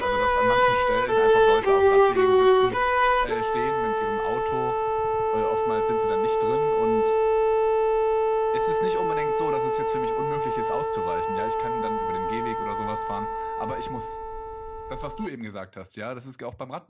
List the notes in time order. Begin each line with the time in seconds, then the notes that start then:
0.00 B4
1.08 A4
1.64 G4
2.16 F#4
2.73 B4
3.29 A4